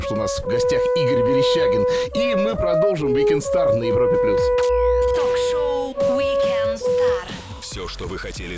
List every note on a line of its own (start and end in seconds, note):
0.00 0.43 C#5
0.43 2.12 B4
2.12 2.54 C#5
2.55 2.97 D#5
2.99 3.41 G#4
3.42 3.81 C#5
3.81 5.94 B4
5.94 6.79 C#5
6.80 7.23 B4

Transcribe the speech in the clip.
что у нас в гостях Игорь Верещагин. И мы продолжим Weekend Star на Европе+. плюс. Ток-шоу Weekend Star. Все, что вы хотели